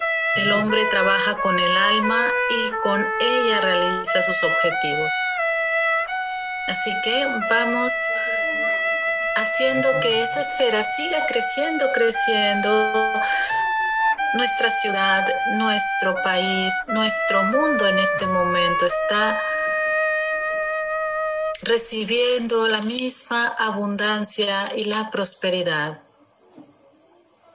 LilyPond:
\new Staff \with { instrumentName = "trumpet" } { \time 4/4 \tempo 4 = 89 e''4 b'4 cis''4 b'4 | a'2 e''4 fis''4 | e''4 fis''2 e''4~ | e''2. fis''4~ |
fis''2 g''2 | a''4 g''2. | fis''4 e''4 d''4 cis''4 | dis''1 | }